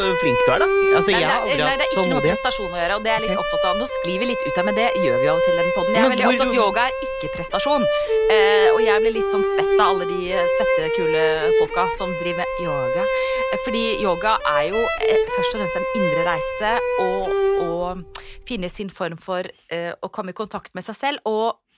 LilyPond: \new Staff \with { instrumentName = "violin" } { \time 4/4 \tempo 4 = 108 b'4 g'4 c''2~ | c''4. d''4. c''4~ | c''1~ | c''4. d''4 a'4.~ |
a'8 g'2 c''4 ais'8~ | ais'8 a'8 ais'8 c''2~ c''8~ | c''2 d''8 e''8 a'8 b'8 | c''2 b'4 g'4 | }